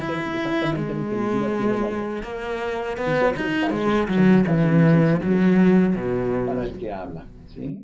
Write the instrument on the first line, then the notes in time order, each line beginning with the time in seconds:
cello
0.00 E4
0.75 G#3
2.23 A#3
2.97 B3
3.36 D#4
3.70 G#3
4.07 F#3
4.46 E3
5.21 F#3
5.95 B2